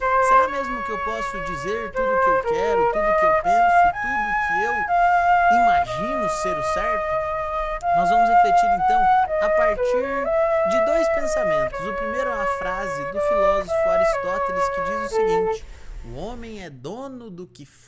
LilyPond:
\new Staff \with { instrumentName = "flute" } { \time 4/4 \tempo 4 = 123 c''4 cis''2. | c''4 ais'4 dis''4 f''4 | gis''2 f''2 | dis''1 |
f''2 fis''4 dis''4 | b'8 cis''8 e''2 dis''4 | cis''2. d''4 | e''4 cis''2 a'4 | }